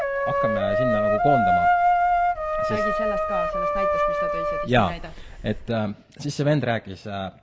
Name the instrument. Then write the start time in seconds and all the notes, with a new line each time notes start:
flute
0.00 C#5
0.58 D#5
1.17 F5
2.35 D#5
3.51 D5